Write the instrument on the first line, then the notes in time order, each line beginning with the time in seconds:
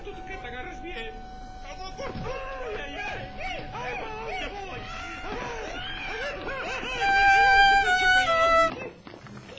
violin
0.00 F#5
6.99 G5
7.84 F#5
8.26 E5